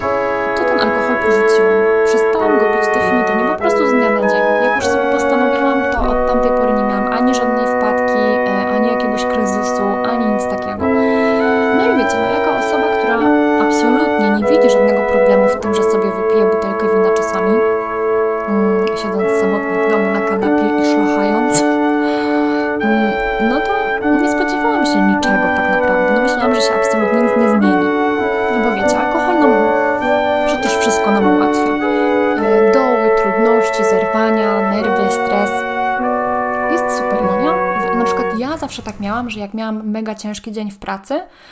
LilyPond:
<<
  \new Staff \with { instrumentName = "trumpet" } { \time 4/4 \tempo 4 = 50 cis''2 dis''4 e''8 gis''8 | fis''4 dis''2.~ | dis''4 e''8 fis''8 g''4 fis''4 | e''4 cis''2. |
e''4 fis''2 g''4 | fis''4 g''8 fis''8 e''4 fis''4~ | fis''4 g''4 fis''4 e''4~ | e''4 fis''4 d''4 cis''4 | }
  \new Staff \with { instrumentName = "horn" } { \time 4/4 gis'4 a'2 b'4 | cis''4 b'2.~ | b'4 a'4 ais'8 a'4. | b'4 a'2.~ |
a'1~ | a'4 b'4 cis''8 b'8 a'4 | d''8 cis''8 d''8 a'4 b'8 cis''4~ | cis''2~ cis''8 b'4 ais'8 | }
  \new Staff \with { instrumentName = "trombone" } { \time 4/4 e'2 fis'4 e'8 dis'8 | cis'4 fis'2.~ | fis'4 e'2 d'4 | b4 e'2. |
cis'4 d'2 e'4 | d'2 a'8 gis'8 fis'8 e'8 | d'4. e'8 fis'8 gis'8 a'4~ | a'4 fis'2. | }
  \new Staff \with { instrumentName = "tuba" } { \time 4/4 cis'8 b8 a4 gis8 fis8 gis4 | ais4 b2.~ | b4 c'4 cis'4 d'4 | gis4 a2.~ |
a4 d'2 cis'4 | d'4 b4 cis'4 d'8 cis'8 | b8 a8 b8 cis'8 d'4 a4~ | a4 ais4 b4 fis4 | }
>>